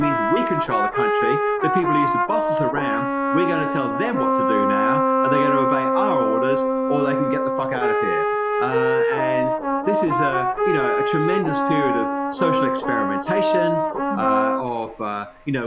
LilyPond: \new Staff \with { instrumentName = "trombone" } { \time 4/4 \tempo 4 = 131 e'4. fis'8 gis'4. fis'8 | f'4 dis'4 cis'2~ | cis'4 c'2.~ | c'1~ |
c'4 gis'2 ais'4 | dis'4 cis'8 dis'8 f'8 fis'8 gis'4~ | gis'4 cis'2 c'4 | cis'4 dis'4. cis'8 c'4 | }